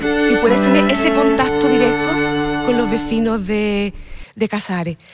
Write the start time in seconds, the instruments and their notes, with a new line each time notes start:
0.00 viola D4, cello D4, violin A4 F#5
0.45 cello G3, violin B4 E5
0.89 cello A3, viola C#4, violin A4
1.38 cello D3, viola D4, violin F#5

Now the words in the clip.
y puedes tener ese contacto directo con los vecinos de, Casares.